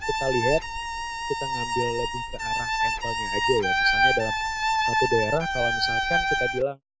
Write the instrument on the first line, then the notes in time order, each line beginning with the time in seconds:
violin
0.00 A5
0.61 A#5
2.39 A5
3.00 A#5
3.62 G5
4.19 A5
5.40 G5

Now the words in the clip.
kita lihat kita ngambil lebih ke arah sampelnya aja ya. Misalnya dalam suatu daerah kalau misalkan kita bilang